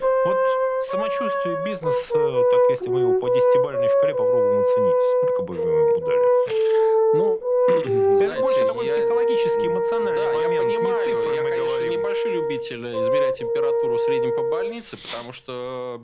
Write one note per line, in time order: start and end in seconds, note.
0.00 0.87 C5
0.87 1.80 C#5
1.82 2.05 B4
2.10 2.32 A#4
2.32 2.78 B4
2.80 3.23 F#4
3.23 3.69 B4
3.70 4.12 C#5
4.12 5.50 B4
5.55 6.01 A#4
6.01 6.47 B4
6.47 7.39 A4
7.41 7.84 B4
7.84 8.30 G4
8.33 8.74 C5
8.74 12.90 A#4
12.92 13.38 C5
13.39 14.77 A#4